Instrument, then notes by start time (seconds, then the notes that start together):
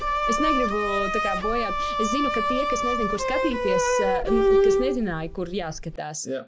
viola
0.00 D5
0.69 D#5
1.41 D5
3.18 C5
3.51 B4
4.25 G4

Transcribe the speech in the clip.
Es negribu kā, bojāt. Es zinu, ka tie, kas nezina, kur skatīties, eh, kas nezināja, kur jāskatās, Jā.